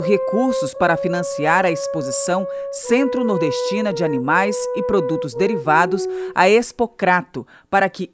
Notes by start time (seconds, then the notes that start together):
0.00 C5
0.73 C#5
2.83 B4
3.89 A#4
4.25 B4
5.32 A#4
5.64 F#4